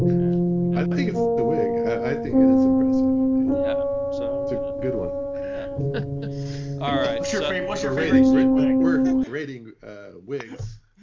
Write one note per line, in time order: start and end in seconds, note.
0.00 1.14 F3
1.14 2.29 A#3
2.31 3.47 C4
3.48 5.77 C#4
5.77 6.90 C#3
6.90 8.06 C#4
8.10 9.24 C4